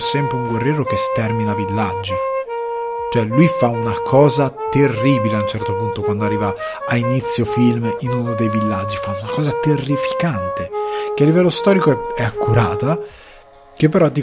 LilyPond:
\new Staff \with { instrumentName = "saxophone" } { \time 4/4 \tempo 4 = 146 ais'2 c''4 ais'4~ | ais'4 c''4 ais'2 | c''4 ais'2 a'4 | c''4. ais'4 gis'8 ais'4 |
dis''8 cis''8 c''8 ais'8 gis'4 ais'8 b'8 | cis''2~ cis''8 b'8 ais'4 | c''4 cis''4 gis'2 | ais'2 gis'2 | }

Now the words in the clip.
sempre un guerriero che stermina villaggi. Cioè, lui fa una cosa terribile a un certo punto quando arriva a inizio film in uno dei villaggi. Fa una cosa terrificante che a livello storico è, è accurata che però ti